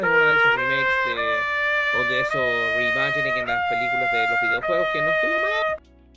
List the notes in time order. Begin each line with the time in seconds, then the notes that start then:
0.02 A#4
0.57 C5
1.16 D5
2.29 D#5
3.46 F5
4.62 D#5